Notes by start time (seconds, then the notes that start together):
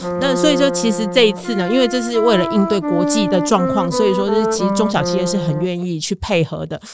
0.00 F3
1.42 F4
2.12 E4
2.80 D4
3.55 C4
3.89 B3
4.25 A3
4.57 G3
4.95 F3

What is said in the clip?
那所以说，其实这一次呢，因为这是为了应对国际的状况，所以说就是其实中小企业是很愿意去配合的。